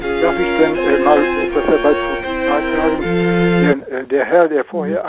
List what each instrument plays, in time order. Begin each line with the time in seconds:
0.00 cello C#4, viola F4, violin G#4 F5
0.36 violin A#4
0.73 cello C4, violin C5 G#5
1.48 cello A#3, violin C#5 G5
2.22 cello C4, viola E4, violin C5
2.60 violin A#4
2.95 viola F4, violin F5
3.02 cello F3, violin A4